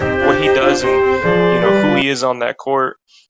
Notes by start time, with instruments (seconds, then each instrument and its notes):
0.00 double bass C4, horn D#4, trumpet G4, clarinet C5
0.19 double bass D4, horn F4
0.41 double bass D#4, horn G4
0.60 double bass D4, horn F4
0.82 double bass D#4, horn G4, trumpet C5
1.01 double bass C4
1.21 double bass F3, horn G#4, clarinet D5
1.61 double bass G3, horn G4, trumpet B4
1.86 horn F4